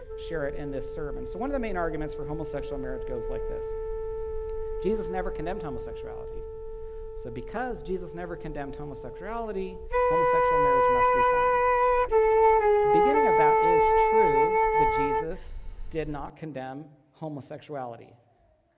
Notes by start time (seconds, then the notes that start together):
0.00 A4
9.92 B4
12.10 A4
12.59 G#4
13.13 A4